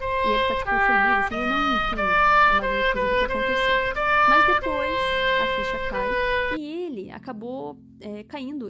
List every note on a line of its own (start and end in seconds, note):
0.00 0.65 C5
0.65 1.30 G4
1.30 1.96 D#5
1.96 2.62 D5
2.62 2.95 C5
2.95 3.28 B4
3.28 3.94 C5
3.95 4.61 D5
4.62 5.93 C5
5.93 6.57 B4